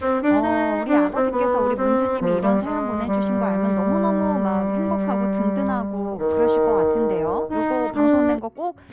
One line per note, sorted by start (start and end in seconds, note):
0.00 0.22 C4
0.22 0.42 D4
0.42 0.86 D#4
0.87 1.09 D4
1.15 1.31 C4
1.31 1.75 B3
1.77 2.20 C4
2.20 2.41 F3
2.41 2.63 G3
2.64 3.07 G#3
3.07 6.15 G3
6.18 7.49 D#3
7.49 7.93 D#4
7.94 8.38 D4